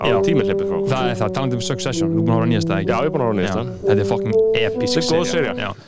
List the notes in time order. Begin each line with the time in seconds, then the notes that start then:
0.02 G3
0.98 F#3
1.92 E3
2.83 F#3
3.83 G3
4.29 A3
4.74 B3